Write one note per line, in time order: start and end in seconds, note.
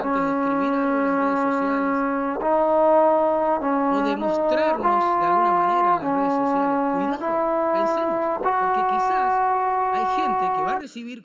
0.00 2.40 C#4
2.41 3.61 D#4
3.61 4.19 C#4
4.19 4.79 D#4
4.83 6.01 F4
6.01 7.20 C#4
7.20 8.40 E4
8.43 10.81 F#4